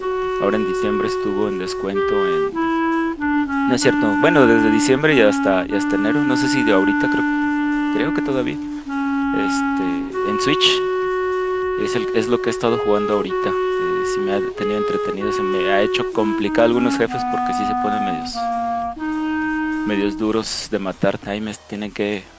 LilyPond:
\new Staff \with { instrumentName = "clarinet" } { \time 4/4 \tempo 4 = 95 fis'2. g'4 | e'4 d'8 cis'8 d'2 | cis'4 d'2.~ | d'2 cis'2 |
fis'1 | gis'4 fis'2 gis'4 | fis'4. e'8 dis'8 cis'8 b4~ | b4 ais4 dis'2 | }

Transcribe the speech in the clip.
ahora en diciembre estuvo en descuento en. No es cierto. Bueno, desde diciembre y hasta, y hasta enero. No sé si de ahorita creo. Creo que todavía. Este. En Switch. Es, lo que he estado jugando ahorita. Eh, si me ha tenido entretenido, se me ha hecho complicado algunos jefes porque sí se ponen medios medios duros de matar. Ahí me tienen que